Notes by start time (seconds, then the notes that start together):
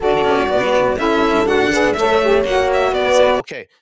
0.00 D4 F#4 A4 D5
0.23 C#4
0.49 B3 B4
0.97 C#4 E4 A4 E5
1.46 D4 F#4 F#5
1.71 G#4 B4
1.92 A3 A4 C#5 E5
2.22 G4
2.44 A#3 F#4 F#5
2.73 E5
2.91 B3 B4 D5